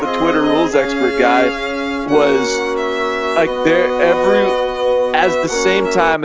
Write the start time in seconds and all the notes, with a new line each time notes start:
0.00 C4 F4 D#5
0.06 G#4
0.37 D#4
0.71 C#4 F5
2.07 A#3 F#4 F#5
2.77 E5
3.42 B3 D#5
5.17 E5
5.47 A#3 C#4 F#5
5.84 E5
5.98 F#5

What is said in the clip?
the Twitter rules expert guy was like there every as the same time